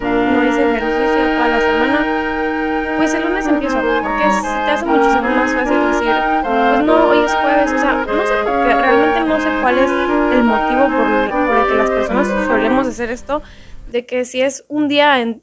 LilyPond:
<<
  \new Staff \with { instrumentName = "flute" } { \time 4/4 \tempo 4 = 149 f''2 g''2~ | g''1~ | g''4 gis''16 g''16 gis''8 ais''4 gis''4 | g''4 gis''2 g''4 |
f''4 d''4 g''4 gis''4 | dis''4 f''4 g''4 gis''4~ | gis''2 g''4 gis''4 | g''8 f''8 dis''4 d''8 c''4. | }
  \new Staff \with { instrumentName = "oboe" } { \time 4/4 ais'1~ | ais'1~ | ais'4 c''4 cis''4 c''4 | ais'4 gis'4 ais'2 |
c''4 ais'2 gis'8 ais'8 | c''4 cis''2 c''4 | cis''8 b'8 ais'2 c''4 | d''4. c''8 b'4 g'4 | }
  \new Staff \with { instrumentName = "clarinet" } { \time 4/4 d'2 dis'2~ | dis'1~ | dis'1 | cis'4 dis'4 f'4 dis'4 |
c'4 f'4 dis'2 | gis'2 ais'4 dis'4 | f'2 dis'2 | d'8 g'4. f'8 dis'4. | }
  \new Staff \with { instrumentName = "bassoon" } { \time 4/4 ais,4 ais4 dis2~ | dis2. dis'4~ | dis'8 d'8 c'8 ais8 gis8 g8 gis4 | ais4 c'4 d'4 dis'4 |
a4 ais4 dis'4 c'4 | gis4 cis'4 ais4 gis4 | cis'4 d'4 dis'4 c'4 | b4 c'4 g4 c4 | }
>>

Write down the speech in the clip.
no hice ejercicio toda la semana. Pues el lunes empiezo, porque se te hace muchísimo más fácil decir, pues no, hoy es jueves. O sea, no sé por qué, realmente no sé cuál es el motivo por, el que las personas solemos hacer esto, de que si es un día